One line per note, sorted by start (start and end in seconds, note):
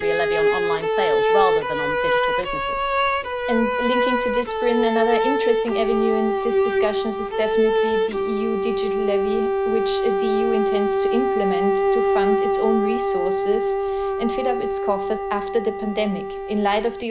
0.00 0.79 G#4
0.81 1.61 A4
1.61 2.43 B4
2.44 3.23 C#5
3.23 4.45 B4
4.45 5.67 A4
5.68 7.30 G4
7.30 8.11 A4
8.12 17.03 G4